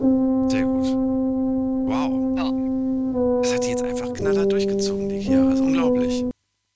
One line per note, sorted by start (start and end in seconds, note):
0.00 3.12 C4
3.12 4.17 B3
4.20 5.25 G3
5.27 5.78 C4
5.78 6.31 B3